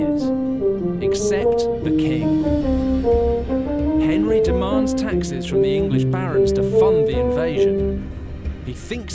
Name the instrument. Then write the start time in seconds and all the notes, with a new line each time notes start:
tuba
0.00 D4
0.19 C4
0.59 G3
0.79 F3
1.00 G3
1.18 G#3
1.40 A#3
1.81 D#3
2.21 D#4
2.42 D4
2.62 C4
3.03 A#3
3.48 C4
3.66 D4
3.85 D#4
4.27 A3
4.47 B3
4.69 C4
5.09 F3
5.51 G3
5.90 C3
6.32 G3
6.71 A3
7.13 B3
7.54 G3